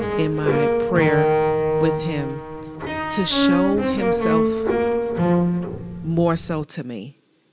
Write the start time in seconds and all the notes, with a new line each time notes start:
0.00 G#3
0.51 A#3
0.96 D#3
2.86 D#4
3.30 C#4
3.77 C4
3.97 A#3
4.20 A3
4.70 A#3
5.17 F3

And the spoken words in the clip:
in my prayer with Him to show Himself more so to me.